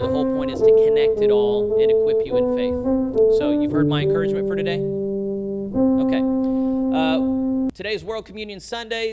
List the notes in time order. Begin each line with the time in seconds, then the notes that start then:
0.00 C4
0.59 A3
1.15 G#3
1.69 A3
2.30 B3
2.84 C4
3.14 A3
3.40 D4
3.71 D3
4.00 G3
5.74 C4